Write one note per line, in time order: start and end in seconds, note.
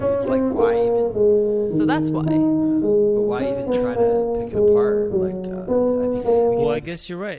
0.00 0.26 C#4
0.26 0.54 C4
0.57 1.13 A#3
1.13 1.70 G#3
1.70 2.25 D#3
2.25 2.82 D#4
2.82 3.38 G#3
3.38 3.66 C#4
3.66 3.95 B3
3.95 4.52 A#3
4.53 5.10 G#3
5.11 5.67 F#3
5.68 6.24 B3
6.24 6.79 A#3